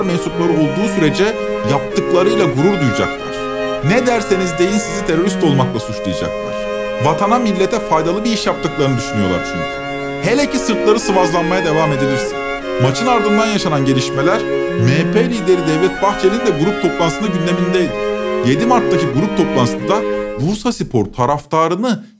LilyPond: <<
  \new Staff \with { instrumentName = "violin" } { \time 4/4 \tempo 4 = 94 dis''2. cis''4 | f''4 dis''4 f''2 | dis''1~ | dis''4~ dis''16 f''2~ f''8.~ |
f''16 dis''4 gis''4. fis''8 f''8 dis''16~ | dis''16 f''4 cis''2~ cis''8. | fis''2 f''4 dis''4~ | dis''4 cis''4 dis''4 c''4 | }
  \new Staff \with { instrumentName = "violin" } { \time 4/4 ais'2 c''4 gis'4 | cis''4 dis''4 cis''2~ | cis''4 c''2.~ | c''4~ c''16 cis''2~ cis''8.~ |
cis''16 ais'4 gis'8 ais'8 c''4 cis''8 c''16~ | c''16 cis''4 gis'2~ gis'8. | cis''4 dis''4. cis''4. | c''4 gis'4 ais'4 gis'4 | }
  \new Staff \with { instrumentName = "viola" } { \time 4/4 g'8 gis'8 ais'4 gis'4 f'4 | gis'2. ais'4~ | ais'4 gis'2.~ | gis'1~ |
gis'16 fis'8 f'8 dis'4 gis'4. fis'16~ | fis'16 gis'4 f'2~ f'8. | dis'16 cis'8. gis'2 ais'4 | gis'8 fis'8 f'4 dis'2 | }
  \new Staff \with { instrumentName = "cello" } { \time 4/4 dis8 f8 g4 gis4 cis4 | cis'4 c'4 cis'8 c'8 ais8 gis8 | fis4 gis2.~ | gis4~ gis16 cis'2 cis8.~ |
cis16 cis'4 c'8 ais8 gis4 cis'8.~ | cis'4~ cis'16 cis4.~ cis16 f4 | ais4 c'4 cis'4 fis4 | gis4 cis4 g4 gis4 | }
>>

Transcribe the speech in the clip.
mensupları olduğu sürece yaptıklarıyla gurur duyacaklar. Ne derseniz deyin sizi terörist olmakla suçlayacaklar. Vatana millete faydalı bir iş yaptıklarını düşünüyorlar çünkü. Hele ki sırtları sıvazlanmaya devam edilirse. Maçın ardından yaşanan gelişmeler MHP lideri Devlet Bahçeli'nin de grup toplantısında gündemindeydi. 7 Mart'taki grup toplantısında Bursa Spor taraftarını